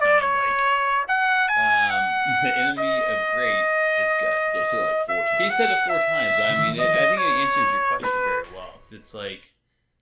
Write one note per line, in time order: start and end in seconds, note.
0.00 0.20 D5
0.20 1.05 C#5
1.07 1.48 F#5
1.48 1.90 G#5
1.90 2.74 F#5
2.76 5.07 D#5
5.07 5.50 E5
5.50 5.89 F#5
5.89 6.73 E5
6.78 7.16 D#5
7.16 8.01 C#5
8.03 8.45 B4